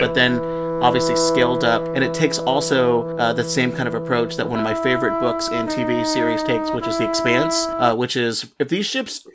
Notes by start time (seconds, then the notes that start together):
0.01 E3
4.52 E4
5.65 D#4
6.80 E4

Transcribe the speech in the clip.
but then obviously scaled up. And it takes also uh, the same kind of approach that one of my favorite books and tv series takes which is the expanse uh, which is if these ships